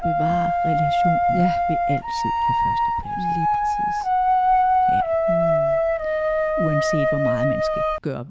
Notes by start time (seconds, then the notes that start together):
0.00 F5
2.01 A#5
3.03 G#5
4.01 F#5
5.01 E5
5.98 D#5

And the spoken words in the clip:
bevare relationen ja. vil altid have første prioritet. Lige præcis. Ja. Mm. Uanset hvor meget man skal gøre